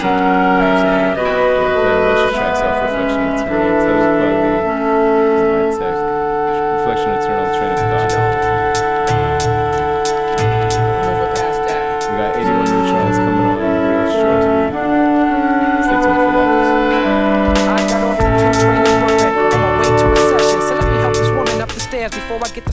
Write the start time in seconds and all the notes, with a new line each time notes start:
0.00 F#3 C#4 A#4 F#5
0.60 E5
1.15 B3 F#4 B4 D#5
1.74 A3
2.30 G#3 B3 E5
2.90 C#4
3.46 E3 D4 A4
4.63 A3 C#4
5.77 D3 D4 F#5
12.41 F#3 C#4 A5
13.02 D4
13.56 C#4 E4 E5
14.12 A3 C#4
14.70 D4 F#5
15.28 C#4
15.85 B3 B4
16.43 A3
17.01 G3 E5
18.16 A3 C#4 A4
19.32 D3 F#4 D5